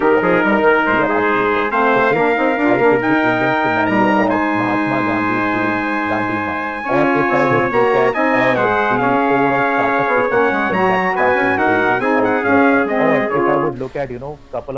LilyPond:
<<
  \new Staff \with { instrumentName = "trumpet" } { \time 4/4 \tempo 4 = 140 ais'2 c''2 | f''2. g''4~ | g''4 ais''4 gis''2~ | gis''1~ |
gis''2 ais''4 gis''4 | fis''4 f''2. | fis''4 ais''4 gis''4 fis''4 | gis''8 fis''8 f''4 dis''4 cis''4 | }
  \new Staff \with { instrumentName = "trumpet" } { \time 4/4 g'8 gis'8 ais'4. gis'4. | c''4 ais'2.~ | ais'2 c''2~ | c''1 |
cis''2. dis''4 | c''4 cis''2.~ | cis''2 b'4 ais'4 | gis'1 | }
  \new Staff \with { instrumentName = "saxophone" } { \time 4/4 dis'1 | c'4 d'8 dis'8 f'8 d'8 dis'4~ | dis'1~ | dis'1 |
f'2 fis'4 dis'4 | gis'1 | cis'4 fis'2. | dis'4 cis'4 c'4 f'4 | }
  \new Staff \with { instrumentName = "bassoon" } { \time 4/4 dis8 f8 g8 dis8 gis2 | a4 ais8 c'8 d'8 ais8 dis'4~ | dis'4 g4 gis2~ | gis1 |
cis'4 c'4 ais4 c'4 | gis4 cis'2~ cis'8 b8 | ais8 gis8 fis4 b8 cis'8 dis'4 | c'4 cis'4 gis4 cis4 | }
>>